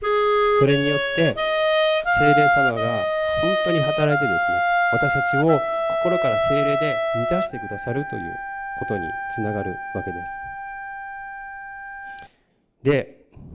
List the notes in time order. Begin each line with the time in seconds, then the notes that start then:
0.02 G#4
0.66 C#5
1.35 D#5
2.04 F5
2.75 D#5
4.08 F5
5.46 E5
7.48 G5